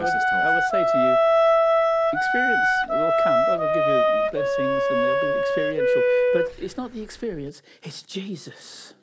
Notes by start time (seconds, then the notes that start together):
0.00 F#5
0.70 E5
2.13 F#5
2.88 E5
3.57 D#5
4.34 C#5
5.75 B4